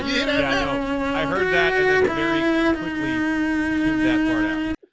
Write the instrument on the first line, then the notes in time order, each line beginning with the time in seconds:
cello
0.00 C#4
1.35 F#4
2.08 E4
2.74 D#4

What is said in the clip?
You hear that, yeah, Matt? no, I heard that and then very quickly tuned that part out.